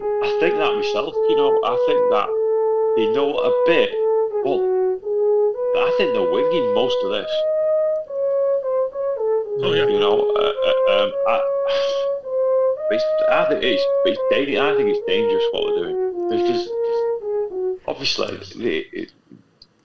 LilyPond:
\new Staff \with { instrumentName = "horn" } { \time 4/4 \tempo 4 = 108 gis'2 a'4 b'4 | a'2 b'4 a'8. gis'16 | fis'4 gis'4 b'2~ | b'4 dis''4. cis''4 c''8 |
cis''8 a'8 gis'2 c''4 | cis''2 c''4 dis''4~ | dis''8 cis''4 c''8 gis'4 ais'4 | gis'8 fis'8 f'4 ais'4 gis'8 fis'8 | }